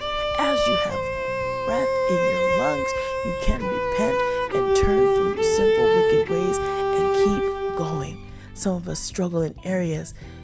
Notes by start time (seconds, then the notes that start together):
0.00 D5
0.90 C5
3.60 B4
4.51 G4
5.36 A4
6.27 G4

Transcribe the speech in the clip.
As you have breath in your lungs, you can repent and turn from your sinful, wicked ways and keep going. Some of us struggle in areas